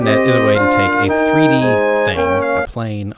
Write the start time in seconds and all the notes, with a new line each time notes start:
0.00 C4 G4 C5 D#5
0.54 D4 F4 F5
0.85 A#4
1.07 D#4 G5
1.60 G#3 C5 G#5
2.12 A#3 C#4 C#5 G5
2.41 F5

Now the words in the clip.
net is a way to take a 3D thing, a plane,